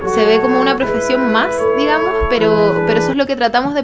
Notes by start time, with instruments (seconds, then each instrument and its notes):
0.00 tuba F#3, trombone F#4, horn A4, trumpet C#5
0.80 tuba G#3, trombone E4, trumpet B4, horn B4
1.58 tuba A3, trumpet C#5
1.97 horn A4
2.36 tuba E3, horn G#4, trumpet B4
2.75 trombone D4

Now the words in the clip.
Se ve como una profesión más, digamos, pero, pero eso es lo que tratamos de